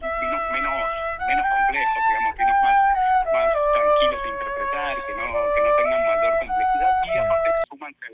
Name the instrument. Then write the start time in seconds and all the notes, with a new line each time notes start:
flute
0.01 E5
1.18 F#5
1.43 G5
1.74 A5
2.38 G5
2.94 F#5
3.25 E5
3.53 D5
4.11 C#5
5.33 D5
5.84 E5
6.47 F#5
7.07 E5